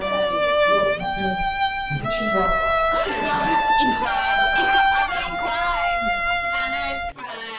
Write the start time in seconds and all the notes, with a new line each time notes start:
0.00 D5
0.99 G5
2.04 E5
3.07 A5
4.06 G5
5.08 F5